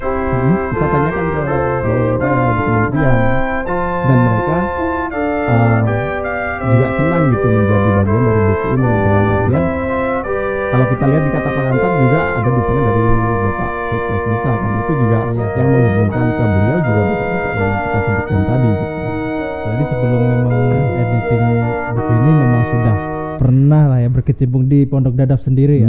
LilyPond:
<<
  \new Staff \with { instrumentName = "trumpet" } { \time 4/4 \tempo 4 = 82 c''2. f''4 | g''4 a''2 f''4 | g''8 f''8 e''4 d''4 c''4 | d''4 e''4 d''4 dis''4 |
f''4 d''2.~ | d''4 dis''4 fis''4 f''4~ | f''4 fis''2. | f''2 dis''2 | }
  \new Staff \with { instrumentName = "horn" } { \time 4/4 g'4 a'8 ais'8 c''4. a'8 | c''2. d''4~ | d''4 c''4 b'4 a'4 | g'4 c''4 b'4 c''4~ |
c''4 ais'2.~ | ais'2. b'4 | ais'2. b'4~ | b'4 ais'2. | }
  \new Staff \with { instrumentName = "trombone" } { \time 4/4 e'4 f'8 g'8 a'8 g'8 f'4 | e'4 f'2 a'4 | g'2~ g'8 f'8 e'4 | d'4 e'8 f'8 g'2 |
f'1~ | f'4 ais4 dis'2 | d'4 dis'2.~ | dis'4. d'8 fis'2 | }
  \new Staff \with { instrumentName = "tuba" } { \time 4/4 c'4 f4 f'8 dis'8 d'4 | c'4 f4 f'8 e'8 d'8 c'8 | b4 c'4 g4 a4 | b4 c'4 g4 c'4 |
a4 ais2.~ | ais4 fis8 f8 dis4 gis4 | ais4 dis4 dis'8 cis'8 b8 ais8 | gis8 f8 ais4 dis2 | }
>>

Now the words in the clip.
Hmm. kita tanyakan ke bapak-bapak yang ada di kementerian dan mereka uh, juga senang gitu menjadi bagian dari buku ini dengan artian Iya, iya, iya. kalau kita lihat di kata pengantar juga ada di sana dari Bapak Fitles kan itu juga Iya, yang menghubungkan ke beliau juga bapak-bapak yang kita sebutkan tadi gitu. Berarti sebelum memang editing buku ini memang sudah pernah lah ya berkecimpung di Pondok Dadap sendiri ya.